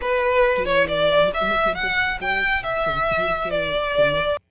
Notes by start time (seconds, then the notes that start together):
0.01 B4
0.65 C#5
0.87 D5
1.34 E5
1.74 F#5
2.21 G5
2.63 E5
3.50 D5